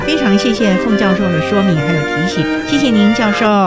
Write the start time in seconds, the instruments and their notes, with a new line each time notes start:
0.00 tuba G3, cello G4, clarinet B4, violin D5
0.57 tuba C4, cello D#4, clarinet C5, violin C5
0.75 clarinet G4
0.87 cello F4, violin D5
1.17 cello G4, clarinet C5, violin D#5
1.73 tuba D4, cello F4, clarinet A#4, violin F5
2.31 cello D#4, tuba D#4, violin G5
2.62 cello A#4, clarinet D#5
2.90 tuba A#3, clarinet D5, violin F5
3.21 cello G#4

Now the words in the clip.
非常谢谢凤教授的说明还有提醒，谢谢您。教授，